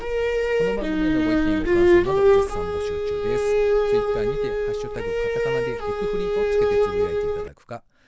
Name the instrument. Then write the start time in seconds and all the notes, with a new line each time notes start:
viola
0.00 A#4
0.81 D#4
1.65 F4
2.05 G4
2.49 G#4
4.98 A#4
5.79 G#4